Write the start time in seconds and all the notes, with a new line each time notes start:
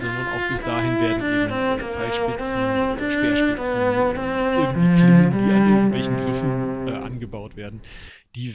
0.00 F4
0.61 E4
1.20 D4
1.49 C4
1.80 A#3
2.39 C4
2.99 D4
3.57 B3
4.15 C4
4.74 F3
5.31 G3
5.90 C3